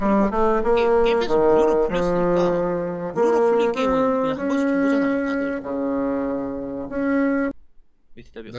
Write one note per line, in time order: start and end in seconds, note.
0.00 0.31 G3
0.31 0.62 A3
0.63 1.26 A#3
1.27 1.89 D#3
1.89 3.14 F3
3.14 3.74 A#3
3.74 4.36 C4
4.36 5.61 C#4
5.62 6.88 C#3
6.89 7.51 C#4